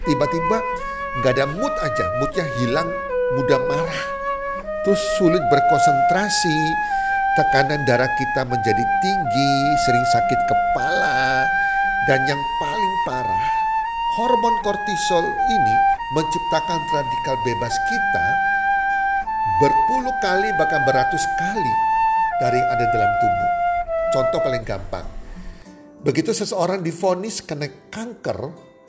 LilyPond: \new Staff \with { instrumentName = "flute" } { \time 4/4 \tempo 4 = 78 b'4 cis''4 dis''4 cis''4 | b'4 cis''4 dis''4 f''4 | gis''4 g''4 gis''4 g''4 | f''2 g''2 |
ais''4 a''4 ais''4 gis''4 | g''8. ais''2~ ais''16 g''4~ | g''4 a''4 g''2 | a''4 f''2 e''4 | }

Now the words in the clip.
Tiba-tiba nggak ada mood aja, moodnya hilang, mudah marah. Terus sulit berkonsentrasi, tekanan darah kita menjadi tinggi, sering sakit kepala, dan yang paling parah, hormon kortisol ini menciptakan radikal bebas kita berpuluh kali bahkan beratus kali dari yang ada dalam tubuh. Contoh paling gampang. Begitu seseorang difonis kena kanker,